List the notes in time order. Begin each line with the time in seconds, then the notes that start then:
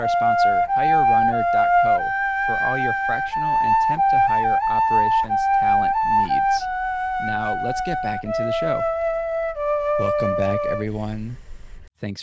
0.00 F5
0.67 G5
1.31 F5
1.98 G5
3.30 A5
3.97 G5
4.28 A5
4.43 G5
4.59 A5
5.28 G5
5.93 A5
6.28 G5
6.59 F#5
8.24 E5
9.55 D5